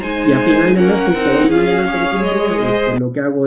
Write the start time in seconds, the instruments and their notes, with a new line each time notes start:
0.00 cello G#3, viola D#4, violin C5 G#5
0.75 cello A#3, viola C#4, violin A#4 F#5
1.13 cello C4, viola D#4
1.48 cello C#4, viola F4, violin G#4 F5
1.70 viola F#4
1.86 viola G#4, violin C#5
2.20 cello G#3, violin D#5
2.61 violin C5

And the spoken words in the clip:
Y a final de mes, justo hoy y mañana, por ejemplo, este, lo que hago